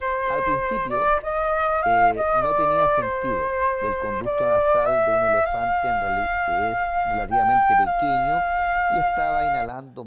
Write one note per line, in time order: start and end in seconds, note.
0.00 0.89 C5
0.89 1.20 D5
1.23 1.82 D#5
1.82 2.12 F5
2.16 2.41 D#5
2.41 3.02 D5
3.02 4.23 C5
4.25 4.85 D5
4.85 5.45 E5
5.45 7.27 F5
7.30 7.85 G5
7.85 9.67 F5